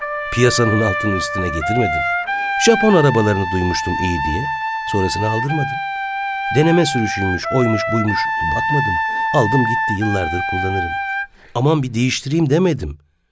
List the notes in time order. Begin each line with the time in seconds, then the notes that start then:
0.00 D5
1.60 F5
2.26 G5
2.89 A5
5.48 G5
7.43 E5
8.07 A5
10.00 G5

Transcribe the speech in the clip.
Piyasanın altını üstüne getirmedim. Japon arabalarını duymuştum iyi diye. Sonrasını aldırmadım. Deneme sürüşüymüş, oymuş, buymuş. Bakmadım. Aldım gitti yıllardır kullanırım. Aman bir değiştireyim demedim.